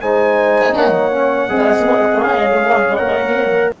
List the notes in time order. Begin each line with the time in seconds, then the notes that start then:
0.00 G#3 D#4 C5 G#5
0.75 A#3 C#5 F#5
1.11 C#4
1.48 C4 G#4 D#5
2.23 C#4 C#5 F5
2.95 A#3 A#4 F#5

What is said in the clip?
Tangan. Ta'ala sebut Al-Quran, Ya Dullah, Faqadim.